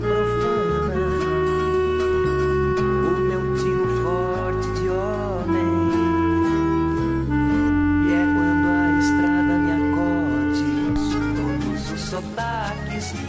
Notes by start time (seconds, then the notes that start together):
0.00 G#4
0.92 F#4
5.44 E4
7.26 D4